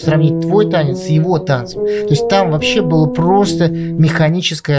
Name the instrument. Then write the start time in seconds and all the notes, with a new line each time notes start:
tuba
0.02 E3
0.86 F#3
1.75 G#3
2.15 A#3
2.59 B3
3.43 E3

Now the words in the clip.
сравнить твой танец с его танцем? То есть там вообще было просто механическое